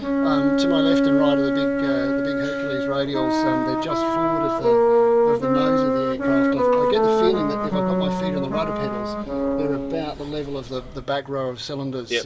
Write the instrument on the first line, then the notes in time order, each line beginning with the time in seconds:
bassoon
0.00 C#4
3.13 D#4
3.87 E4
4.62 A#3
5.39 C4
6.18 C#4
6.56 B3
6.93 A3
7.31 G#3
7.70 F#3
8.49 G#3
9.25 C#3